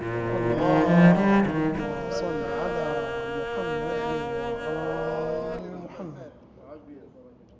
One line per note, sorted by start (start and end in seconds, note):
0.00 0.57 A#2
0.57 0.86 D#3
0.86 1.15 F3
1.15 1.45 G3
1.45 1.75 D#3
1.78 5.59 A#3